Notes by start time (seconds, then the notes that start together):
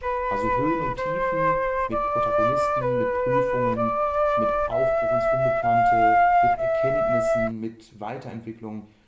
0.01 B4
0.96 C5
1.90 D5
2.81 B4
3.75 D5
4.70 E5
5.62 F5
6.56 E5